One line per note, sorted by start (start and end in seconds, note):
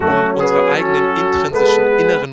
0.00 1.48 F#3
0.00 0.37 A3
0.00 0.77 C#4
0.00 0.35 F#4
0.39 0.77 B3
0.39 0.76 G#4
0.76 1.51 C#4
0.76 1.50 F#4
0.76 1.52 A4
1.50 2.25 G#3
1.50 2.25 B3
1.50 1.87 A4
1.50 2.25 B4
1.87 2.25 G#4